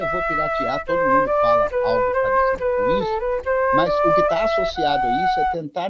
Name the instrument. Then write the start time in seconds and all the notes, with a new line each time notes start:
flute
0.00 E5
0.87 C5
1.26 D5
1.71 B4
2.13 C5
2.59 B4
3.00 A4
3.19 B4
3.45 C5
3.85 D5
4.28 E5
4.74 F#5